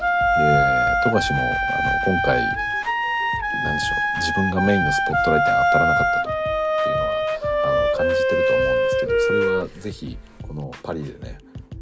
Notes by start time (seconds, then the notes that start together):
0.00 F5
1.13 G5
2.55 G#5
2.84 A#5
3.41 G#5
4.54 G5
5.11 F5
6.24 D#5
7.40 D5
7.95 C5
9.06 A#4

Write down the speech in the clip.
で富樫もあの今回何でしょう自分がメインのスポットライトに当たらなかったとっていうのはあの感じてるとは思うんですけどそれはぜひこのパリでね